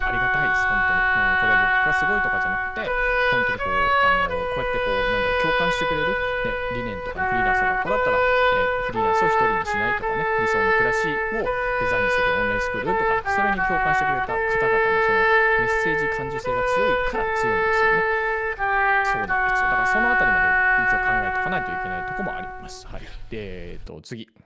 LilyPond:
\new Staff \with { instrumentName = "oboe" } { \time 4/4 \tempo 4 = 84 fis'1 | b'4 cis''4 b'2~ | b'2 fis'4 b'4~ | b'8 a'4 gis'8 a'2 |
b'2 a'8 g'8 fis'4 | a'2. b'4 | a'2 g'4 fis'4~ | fis'1 | }